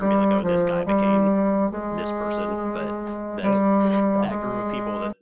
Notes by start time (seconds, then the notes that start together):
0.00 G3
0.42 F3
0.85 G3
1.71 G#3
3.42 G3
4.28 G#3